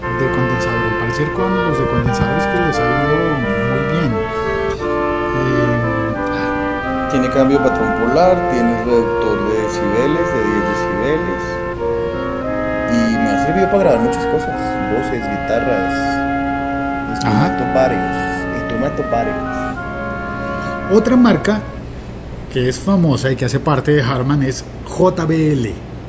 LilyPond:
<<
  \new Staff \with { instrumentName = "flute" } { \time 4/4 \tempo 4 = 88 c''2 d''4 g''4 | f''8 e''2~ e''8 d''4~ | d''2 dis''4 f''4~ | f''4 cis''4 c''2~ |
c''4~ c''16 cis''4 dis''4 f''8.~ | f''16 fis''2 f''4.~ f''16~ | f''4 fis''2 dis''4~ | dis''4 cis''2. | }
  \new Staff \with { instrumentName = "oboe" } { \time 4/4 a'2 ais'8 c''8 d''4~ | d''2 cis''4 a'4~ | a'4 g'2 f'4 | a'4 ais'4 a'2~ |
a'4~ a'16 ais'4 gis'4.~ gis'16~ | gis'16 ais'4 gis'2~ gis'8.~ | gis'4~ gis'16 a'2~ a'8. | gis'8 fis'8 f'2. | }
  \new Staff \with { instrumentName = "clarinet" } { \time 4/4 f'2. ais'4 | a'4 ais'4 a'8 g'8 f'4~ | f'8 e'8 d'4 c'2 | f'1~ |
f'2~ f'16 dis'4 cis'8.~ | cis'4~ cis'16 dis'4 cis'4.~ cis'16~ | cis'1 | c'4 gis2. | }
  \new Staff \with { instrumentName = "bassoon" } { \time 4/4 f2 ais4 g4 | d4 g4 a4 d4 | d'8 c'8 b4 c'4 a4 | f4 ais4 f2~ |
f4~ f16 ais8 c'4. cis'8.~ | cis'16 ais4 c'4 cis'4.~ cis'16~ | cis'16 cis4 fis2~ fis8. | gis4 cis2. | }
>>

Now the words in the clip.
De condensador. Al parecer con los de condensadores que les ha ido muy bien. Y Tiene cambio de patrón polar, tiene reductor de decibeles, de 10 decibeles. Y me ha servido para grabar muchas cosas. Voces, guitarras, instrumentos varios. Instrumentos varios. otra marca que es famosa y que hace parte de Harman es JBL.